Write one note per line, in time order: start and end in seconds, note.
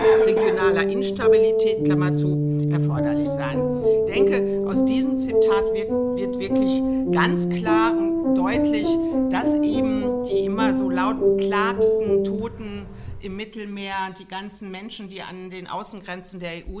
0.00 0.59 A3
0.59 1.18 G3
1.21 1.78 A3
1.78 2.95 D3
2.96 3.24 D4
3.24 3.53 C#4
3.53 3.81 B3
3.81 4.10 A3
4.14 4.72 G3
4.72 5.30 C4
5.30 5.88 A3
5.88 6.47 B3
6.49 7.05 C4
7.05 7.64 F3
7.66 8.23 E4
8.23 8.52 C4
8.52 8.82 D4
8.83 9.11 E4
9.11 9.41 C4
9.42 9.72 D4
9.73 10.01 C4
10.01 10.29 B3
10.29 10.58 G3
10.58 11.17 C4
11.20 11.76 G3
11.76 12.06 A3
12.06 12.36 G3